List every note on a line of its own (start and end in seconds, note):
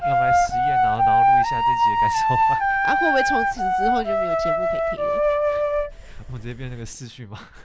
0.00 0.47 F5
0.49 0.96 F#5
0.97 1.43 G5
1.43 2.13 A#5
2.13 2.59 A5
2.59 3.54 G5
3.56 4.04 F#5
4.04 4.97 E5
4.97 5.91 D5